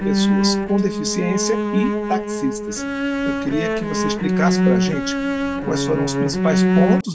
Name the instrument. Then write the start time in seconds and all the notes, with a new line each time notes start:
cello
0.00 G3
0.67 G#3
2.76 C#4
3.50 A3
3.82 G#3
4.22 F#3
4.92 C#4
5.62 C#3
6.32 F#3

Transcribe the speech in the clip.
pessoas com deficiência e taxistas. Eu queria que você explicasse para a gente quais foram os principais pontos